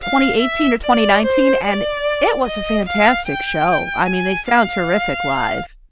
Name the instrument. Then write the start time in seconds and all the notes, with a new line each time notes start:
violin
0.02 F5
0.37 E5
0.83 D5
1.23 C5
1.62 D5
2.44 D#5
2.86 F5
3.25 G5
4.04 G#5
4.45 F5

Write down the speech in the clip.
2018 or 2019, and it was a fantastic show. I mean, they sound terrific live.